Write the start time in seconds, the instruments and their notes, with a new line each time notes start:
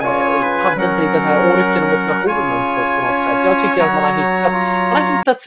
0.00 bassoon C#3, trombone F4, trumpet C#5 G#5
0.42 trumpet B4
0.74 bassoon F#3, trombone C#4, trumpet A#4 F#5
2.26 bassoon C#3, trombone F4, trumpet C#5 G#5
3.03 bassoon C#4
3.78 bassoon F#3, trombone F#4, trumpet A#5
4.52 trombone F4